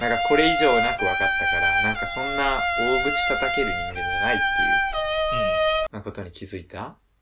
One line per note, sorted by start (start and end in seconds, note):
0.00 0.97 F5
0.97 1.94 G5
1.94 3.91 F5
3.95 4.92 G5
4.92 5.87 D#5